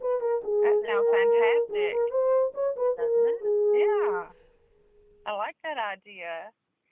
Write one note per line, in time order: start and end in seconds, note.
0.00 0.20 B4
0.20 0.41 A#4
0.44 0.83 G#4
0.83 1.68 A#4
1.69 1.91 G#4
1.91 2.10 A#4
2.10 2.53 C5
2.54 2.75 C#5
2.76 2.97 B4
2.98 3.40 A#4
3.40 4.25 G#4